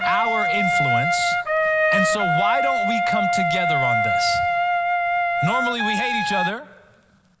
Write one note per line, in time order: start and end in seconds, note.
0.00 1.45 F5
1.45 2.17 D#5
2.19 5.77 F5
5.77 6.50 G#5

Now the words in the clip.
our influence. And so, why don't we come together on this? Normally, we hate each other,